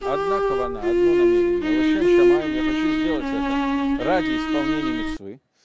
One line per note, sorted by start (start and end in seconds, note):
0.01 0.81 G4
0.82 1.61 F4
1.61 1.99 D#4
1.99 2.39 F4
2.39 3.19 D#4
3.19 3.99 C#4
3.99 5.17 D#4